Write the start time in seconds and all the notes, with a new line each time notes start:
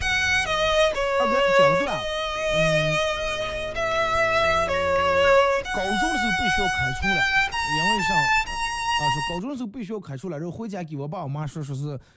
0.01 F#5
0.45 D#5
0.94 C#5
1.86 D#5
3.75 E5
4.68 C#5
5.64 F#5
7.01 G5
7.51 A#5
7.98 A5
8.45 A#5